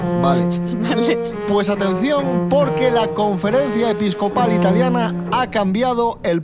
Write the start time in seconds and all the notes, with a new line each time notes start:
0.00 F3
0.87 A#3
1.32 G#3
1.76 F#3
2.22 F3
2.62 D#3
3.50 G#3
4.39 F3